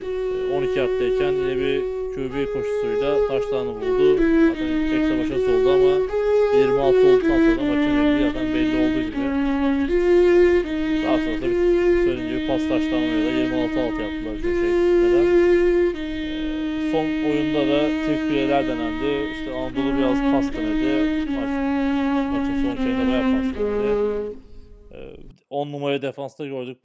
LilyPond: \new Staff \with { instrumentName = "viola" } { \time 4/4 \tempo 4 = 79 fis'2. gis'4~ | gis'4 fis'8 e'8 dis'4 fis'4 | gis'4 fis'8 e'8 d'4 dis'4 | cis'4 f'4 dis'4 f'4 |
dis'2. f'4~ | f'4 dis'2.~ | dis'2 cis'4 dis'4 | cis'2 c'4 gis4 | }